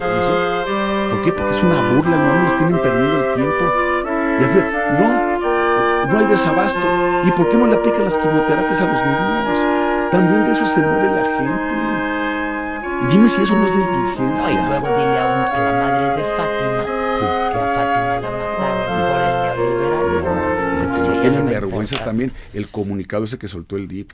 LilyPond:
<<
  \new Staff \with { instrumentName = "flute" } { \time 4/4 \tempo 4 = 89 f''4 d''2 c''4 | e''4 d''4 e''4 f''4 | g''2 a''4 d''4 | g''2 gis''4 g''4~ |
g''4 gis''2. | ais''4 gis''4 fis''4 f''4 | dis''4 gis''8 fis''8 f''4 dis''4 | f''4 cis''4 c''8 ais'4. | }
  \new Staff \with { instrumentName = "oboe" } { \time 4/4 c''2 b'4 g'4 | c''4 d''4 a'2 | d''4 c''2 ais'4~ | ais'1~ |
ais'4 c''2 cis''4~ | cis''4 c''4 cis''2 | c''4 dis''4 cis''4 c''4~ | c''4. ais'8 a'4 f'4 | }
  \new Staff \with { instrumentName = "clarinet" } { \time 4/4 gis'4 g'4. f'8 e'4 | g'4. f'8 e'4 d'8 f'8~ | f'4 e'4 f'2 | dis'2 f'4 dis'4~ |
dis'2. f'4 | fis'8 f'8 dis'4 ais'4 gis'4~ | gis'1 | a'4 f'4 dis'8 cis'4. | }
  \new Staff \with { instrumentName = "bassoon" } { \time 4/4 f4 g4 g,4 c4 | c'4 b4 cis'4 d'4 | ais4 c'4 f4 ais4 | dis4 dis'4 d'4 dis'4 |
dis4 gis2 cis'4 | fis4 gis4 ais8 c'8 cis'4 | gis4 c'4 cis'4 gis8 fis8 | f4 ais4 f4 ais,4 | }
>>